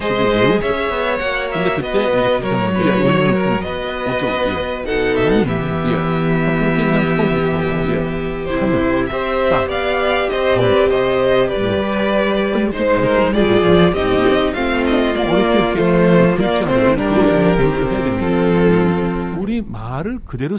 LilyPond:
<<
  \new Staff \with { instrumentName = "violin" } { \time 4/4 \tempo 4 = 99 dis''4 e''4 fis''8 e''8 dis''4 | cis''2 dis''2 | fis''8 e''16 fis''16 e''2.~ | e''2 c''4 e''4 |
f''4 dis''8 d''8 dis''4 d''4~ | d''4 c''4 d''4 dis''4 | f''8 dis''8 d''4 c''4 d''8 c''8 | ais'2 a'2 | }
  \new Staff \with { instrumentName = "violin" } { \time 4/4 c''4 cis''2 b'4 | ais'8 b'8 cis''8 ais'8 b'2 | a'4 g'2.~ | g'2. c''4 |
d''4 c''8 b'8 c''4 b'4~ | b'4 c''8 ais'8 gis'4 g'4 | f'1 | g'2 f'2 | }
  \new Staff \with { instrumentName = "viola" } { \time 4/4 gis'2 fis'2~ | fis'1 | dis'4 b2.~ | b2 e'4 g'4~ |
g'1~ | g'4 dis'4 f'4 dis'4 | c'4 ais4 a4 ais8 c'8 | d'4 c'2. | }
  \new Staff \with { instrumentName = "cello" } { \time 4/4 gis4 cis'8 b8 ais4 b4 | fis2 b2 | b,4 e2.~ | e2 c4 c'4 |
b4 c'4 c4 g4~ | g4 gis4 g8 f8 c'4 | a4 ais4 f4 ais8 a8 | g8 f8 dis8 c8 f2 | }
>>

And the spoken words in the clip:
쓰고 외우죠. 근데 그때 이제 주식현 선생이 예, 예. 의문을 품은 겁니다. 어떤 예. 아니, 예. 아 그렇게 그냥 처음부터 예. 하늘, 땅, 검다, 누렇다. 아, 이렇게 가르쳐 주면 될 텐데. 예. 그뭐 어렵게 이렇게 어, 글자를 그걸 예. 우리가 공부를 해야 되느냐. 음. 우리 말을 그대로